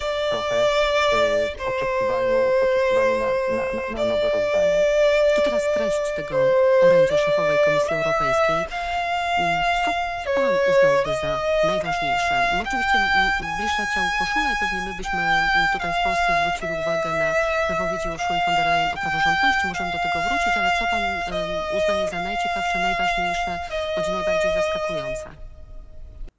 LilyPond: \new Staff \with { instrumentName = "violin" } { \time 4/4 \tempo 4 = 76 d''2 c''2~ | c''4 d''2. | c''4 d''4 e''4 f''4~ | f''4 cis''4 dis''4 f''4 |
g''4 gis''2 g''4 | f''4 e''2 f''4 | g''4 f''2 dis''4 | f''2 dis''2 | }